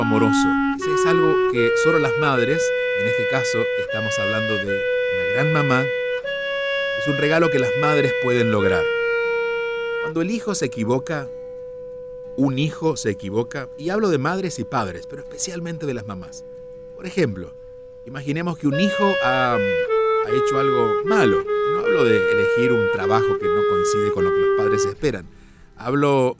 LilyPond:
\new Staff \with { instrumentName = "clarinet" } { \time 4/4 \tempo 4 = 77 cis'4 fis'4 ais'4 b'4~ | b'4 cis''4 b'2 | cis''4. b'4. ais'4~ | ais'4 b'2.~ |
b'1~ | b'1 | cis''4 b'8 a'8 gis'4 g'8 gis'8 | ais'4. g'8 gis'4 g'4 | }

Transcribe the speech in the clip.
amoroso. Ese es algo que solo las madres, y en este caso estamos hablando de una gran mamá, es un regalo que las madres pueden lograr. Cuando el hijo se equivoca, un hijo se equivoca, y hablo de madres y padres, pero especialmente de las mamás. Por ejemplo, imaginemos que un hijo ha, ha hecho algo malo, y no hablo de elegir un trabajo que no coincide con lo que los padres esperan, hablo